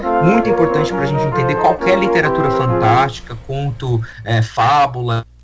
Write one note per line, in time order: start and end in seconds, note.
0.00 0.46 A3
0.00 0.45 C4
0.00 1.10 F4
0.00 0.42 F5
0.42 0.67 A#3
0.42 0.89 A#3
0.42 0.86 C#5
0.67 0.89 C4
0.89 1.32 F#3
0.89 1.12 C#4
0.89 1.33 A#4
1.11 1.31 D#4
1.11 1.32 A#4
1.31 1.76 F3
1.31 1.53 F4
1.31 1.77 A4
1.31 1.78 C5
1.57 1.77 D#4
1.77 2.21 A#3
1.77 2.22 C#4
1.77 2.21 F4
1.77 2.22 A#4
2.21 2.66 E3
2.21 3.11 C4
2.21 2.65 G4
2.21 2.52 C5
2.52 2.63 A#4
2.66 3.11 F3
2.66 3.11 F4
2.66 3.13 G#4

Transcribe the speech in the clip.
muito importante para a gente entender qualquer literatura fantástica, conto, é, fábula